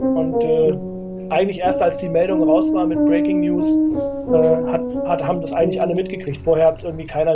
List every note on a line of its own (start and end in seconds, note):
0.00 0.32 C4
0.32 0.63 A#3
0.63 1.62 F#3
1.65 2.28 C#4
2.28 2.94 D#4
2.95 3.58 D4
3.58 3.91 D#4
3.94 4.26 C#4
4.27 4.93 B3
4.93 5.59 C#4
5.60 6.26 F#3